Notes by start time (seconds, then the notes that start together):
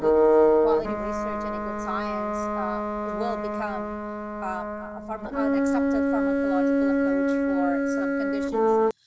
0.00 D#3
0.83 G#3
5.30 C#4
8.51 A3